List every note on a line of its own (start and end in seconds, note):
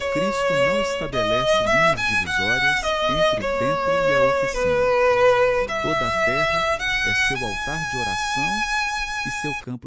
0.00 1.12 C#5
1.12 1.66 D#5
1.66 1.95 E5
1.97 2.25 G#5
2.26 2.83 F#5
2.83 3.39 D#5
3.41 4.54 C#5
4.54 5.67 B4
5.68 6.79 E5
6.79 7.35 F#5
7.35 9.61 G#5